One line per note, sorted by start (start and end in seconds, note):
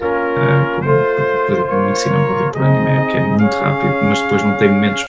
0.00 0.84 A#3
0.00 0.86 C#4
0.00 0.84 F4
0.00 0.81 A#4
0.81 1.68 A3
0.81 2.55 F4
0.81 1.65 C5
0.81 2.11 C5
1.68 2.53 A#3
1.68 2.53 C#5
2.11 2.51 A#4
2.51 3.39 C4
2.51 3.40 D#4
2.51 5.05 G#4
2.51 3.38 D#5
3.38 5.07 C#4
3.38 5.07 F5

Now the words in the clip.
uh, como, por exemplo, muito cinema contemporâneo, é, que é muito rápido, mas depois não tem momentos